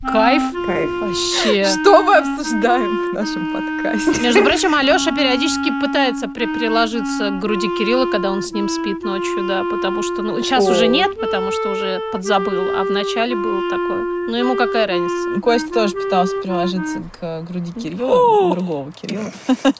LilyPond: \new Staff \with { instrumentName = "clarinet" } { \time 4/4 \tempo 4 = 113 c'4 f'2 dis'4 | cis'8 dis'8 f'4 dis'2~ | dis'4 cis'2. | dis'4 cis'4 f'2 |
e'4 f'2. | g'4 a'2 g'4~ | g'4 f'2 g'4 | f'4 dis'8 f'8 g'4 f'8 dis'8 | }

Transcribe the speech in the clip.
Кайф. Кайф. Вообще. Что мы обсуждаем в нашем подкасте? Между прочим, Алёша периодически пытается при приложиться к груди Кирилла, когда он с ним спит ночью, да, потому что, ну, сейчас О. уже нет, потому что уже подзабыл, а в начале было такое. Ну, ему какая разница? Костя тоже пытался приложиться к груди Кирилла, другого Кирилла.